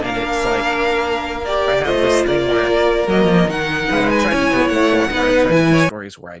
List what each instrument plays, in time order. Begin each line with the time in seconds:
0.00 cello A#3, viola D4, violin A#4 F5
1.45 viola G4, violin D5
1.84 cello A3, viola F4, violin C5 D#5
2.26 cello A#3, violin A#4 D5
3.07 cello F#3, viola A#3, violin D#5
3.24 cello F3
3.47 cello D#3, viola D#4, violin F#5
3.88 cello G#3, violin B4
4.09 violin G#5
4.29 cello C#4, viola E4, violin C#5
4.50 cello B3
4.68 cello A3, violin F#5
5.10 cello B3, viola D#4, violin B4
5.48 cello E3, viola E4, violin G#5
5.71 violin C#5